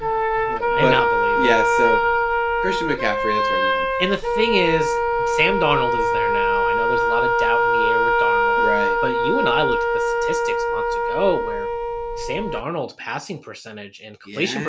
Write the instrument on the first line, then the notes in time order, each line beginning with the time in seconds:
oboe
0.00 A4
0.60 A#4
2.98 C5
4.22 A#4